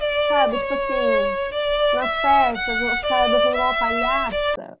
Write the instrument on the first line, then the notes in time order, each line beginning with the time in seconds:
violin
0.00 D5
0.51 C#5
1.52 D5
2.01 E5
2.54 F#5
3.03 D5
3.53 E5
4.31 D5